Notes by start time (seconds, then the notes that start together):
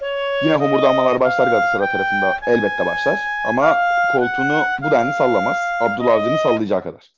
0.00 C#5
0.58 D#5
1.23 F5
1.79 G5
2.40 G#5
3.60 F5
4.19 F#5
4.81 F5
5.99 D#5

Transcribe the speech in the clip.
Yine homurdanmalar başlar Galatasaray tarafında elbette başlar. Ama koltuğunu bu denli sallamaz. Abdullah Avcı'nın sallayacağı kadar.